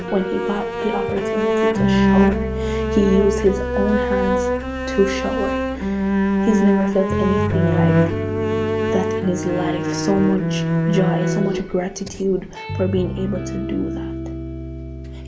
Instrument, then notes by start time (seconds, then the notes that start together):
cello
0.00 A#3
1.20 A3
1.74 G3
2.32 A3
3.46 B3
4.60 C4
5.80 G3
6.92 G#3
7.52 E3
8.09 A3
9.22 D#3
10.38 E3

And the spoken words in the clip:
When he got the opportunity to shower, he used his own hands to shower. He's never felt anything like that in his life. So much joy, so much gratitude for being able to do that.